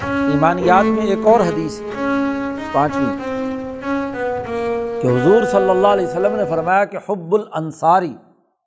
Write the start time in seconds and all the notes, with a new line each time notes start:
0.00 C#4
0.65 A3
1.29 G#3
1.94 C#4
2.57 D#4
2.88 C#4
3.18 C4
3.81 C#4
4.13 B3
4.45 A#3
5.09 B3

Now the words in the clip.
ایمانیات میں ایک اور حدیث ہے، پانچویں، کہ حضور صلی اللہ علیہ وسلم نے فرمایا کہ حب الانصاری